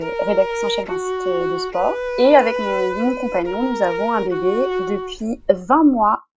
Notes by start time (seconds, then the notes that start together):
0.00 A#4
0.87 F#4
1.73 B4
3.45 A#4
4.29 F#4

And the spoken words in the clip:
rédactrice en chef d'un site de sport. Et avec mon, mon compagnon, nous avons un bébé depuis 20 mois,